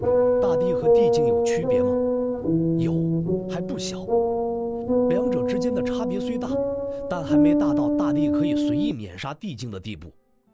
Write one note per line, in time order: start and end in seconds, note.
0.01 0.81 B3
0.81 1.62 A#3
1.62 2.43 B3
2.44 3.25 E3
3.26 4.07 F#3
4.07 4.87 A#3
4.87 6.48 B3
6.48 7.28 C#4
7.28 8.90 D4